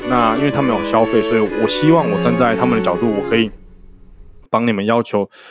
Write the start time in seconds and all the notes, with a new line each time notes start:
0.00 B3 D4 F#4 D5
0.28 A3
0.48 G#3 E4 B4
0.97 A3 A4 C#5
1.49 D4 F4 G#4 B4
1.71 F#4
1.96 F3 C#4 G#4 C#5
2.43 F#3 F#4 A4
2.93 C#3 G#4
3.21 F4